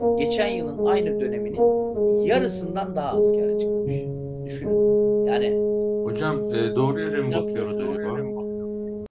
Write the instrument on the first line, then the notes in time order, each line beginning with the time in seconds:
tuba
0.00 A#3
0.76 G#3
1.57 A#3
1.94 G#3
2.32 F#3
3.11 G#3
3.86 C#3
4.64 G#3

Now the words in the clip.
geçen yılın aynı döneminin yarısından daha az kar açıklamış. Düşünün. Yani Hocam e, doğru yere mi bakıyoruz doğru acaba? Yere mi